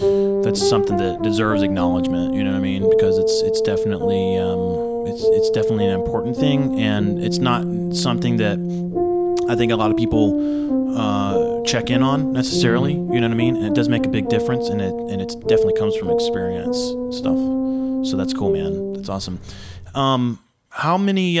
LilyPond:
\new Staff \with { instrumentName = "tuba" } { \time 4/4 \tempo 4 = 101 g4 g'8 f'8 e'8 d'8 c'4~ | c'8. a2 ais4~ ais16~ | ais8. a4 ais4 c'4 f16~ | f2. f'4~ |
f'8 e'8 d'4 c'4 ais4 | c'4 f4 f'8 e'8 d'8 c'8 | ais2 a4 ais4 | b4 c'2 g4 | }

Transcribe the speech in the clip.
that's something that deserves acknowledgement. You know what I mean? Because it's it's definitely um, it's it's definitely an important thing, and it's not something that I think a lot of people uh, check in on necessarily. You know what I mean? And it does make a big difference, and it and it definitely comes from experience stuff. So that's cool, man. That's awesome. Um, how many?